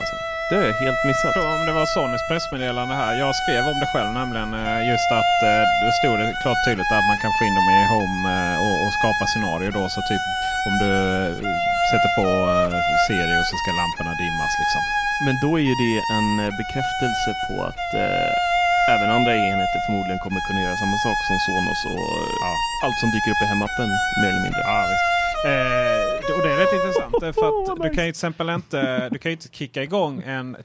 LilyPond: \new Staff \with { instrumentName = "violin" } { \time 4/4 \tempo 4 = 71 e''2. fis''4~ | fis''4. f''2 fis''8 | gis''8 a''4 gis''2 fis''8~ | fis''4. f''4 dis''8 f''8 fis''8 |
ais''8 gis''2 ais''4 fis''8~ | fis''4 f''2. | gis''2 ais''4 gis''4 | fis''4 f''4 dis''4 cis''4 | }